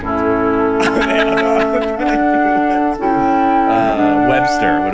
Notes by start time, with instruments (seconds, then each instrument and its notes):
0.00 bassoon A2, clarinet C#4, oboe E4, flute A4
0.99 bassoon A3, oboe A4, flute E5
1.96 bassoon D4, clarinet D4, flute F#5
2.98 bassoon C#4, clarinet E4, flute G5
3.94 clarinet D4, bassoon D4, flute F#5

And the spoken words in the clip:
answer. yeah, I was trying to do that too. Uh, Webster would